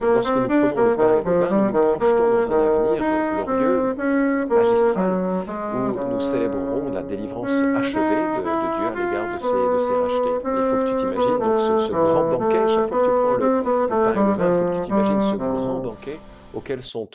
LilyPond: \new Staff \with { instrumentName = "bassoon" } { \time 4/4 \tempo 4 = 121 ais8 c'8 d'8 ais8 dis8 f8 g8 dis8 | ais4 dis4 dis'4 c'4 | cis'4 ais4 fis4 gis4 | cis2. cis'4 |
dis'4 e'4 f'4 b4~ | b4 c'4. b8 a4 | e4 a4 b4 c'8 b8 | a8 g8 f4 g4 c4 | }